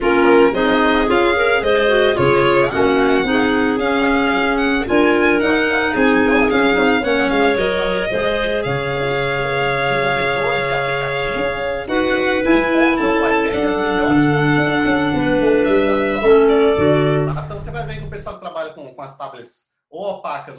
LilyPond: <<
  \new Staff \with { instrumentName = "violin" } { \time 4/4 \tempo 4 = 111 ais'4 dis''4 f''4 dis''4 | cis''4 fis''2 f''4~ | f''8 fis''8 gis''4 fis''4 gis''4 | f''4 fis''8 f''8 dis''2 |
f''1~ | f''2 fis''4 gis''4 | a''4 fis''2.~ | fis''4 e''4. d''4. | }
  \new Staff \with { instrumentName = "clarinet" } { \time 4/4 f'4 dis'4 f'8 ais'8 c''4 | gis'4 fis'4 gis'2~ | gis'4 ais'2 gis'4~ | gis'4 cis''2 c''4 |
cis''1~ | cis''2 b'2 | a'1 | b'2 a'2 | }
  \new Staff \with { instrumentName = "clarinet" } { \time 4/4 cis'4 gis'2~ gis'8 fis'8 | f'4 cis'4 dis'4 cis'4~ | cis'4 f'4 dis'2 | cis'8 dis'8 cis'4 ais'4 gis'4~ |
gis'1~ | gis'2 fis'4 e'4~ | e'4 d'2.~ | d'2 cis'4 fis'4 | }
  \new Staff \with { instrumentName = "tuba" } { \time 4/4 ais4 c'4 cis'4 gis4 | cis4 ais4 c'4 cis'4~ | cis'4 d'4 dis'4 c'4 | cis'8 c'8 ais8 gis8 fis4 gis4 |
cis1~ | cis4 cis'4 dis'4 e'4 | cis'4 d'4 d4 d'8 cis'8 | b8 a8 g4 a4 d4 | }
>>